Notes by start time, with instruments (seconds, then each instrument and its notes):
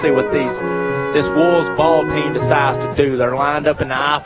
0.00 tuba G#3, trombone B3, horn D#4, trumpet B4
0.25 tuba F#3, trombone D#4, horn F#4, trumpet A#4
0.46 trumpet B4
0.58 tuba F3, trombone C#4, horn G#4
0.89 tuba C#3
1.18 tuba F#3, horn F#4, trumpet A#4
1.78 tuba D#3, trombone B3, trumpet B4
2.05 trombone C#4
2.37 tuba B2, trombone D#4, trumpet G#4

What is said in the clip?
see what these this Wolves ball team decides to do. They're lined up in the I